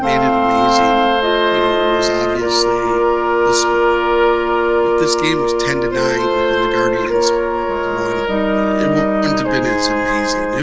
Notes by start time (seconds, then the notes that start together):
0.00 A3 C4 C5 F5
1.21 F4 D#5
2.39 A#3 A#4 D5
5.90 A3 C5
7.07 A#3 A#4 C#5
7.67 G#3
8.27 G3 D#4 D#5
9.43 G#3 G#4 C5